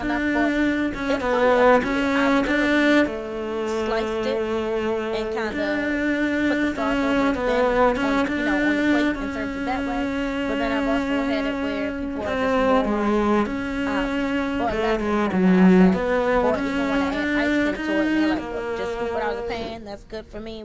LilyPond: \new Staff \with { instrumentName = "cello" } { \time 4/4 \tempo 4 = 98 d'4. cis'8 b4 cis'4 | d'4 a2.~ | a4 d'2 cis'4 | b4 cis'8 d'4. cis'4~ |
cis'1 | c'4 gis4 cis'2 | a8 gis8 fis4 b4 cis'4 | d'4 dis'4 ais2 | }